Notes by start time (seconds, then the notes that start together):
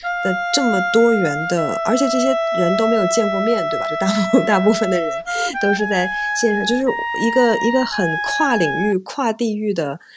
0.03 F5
1.55 E5
5.24 F5
5.53 G5
5.78 G#5
6.85 A#5
7.90 G#5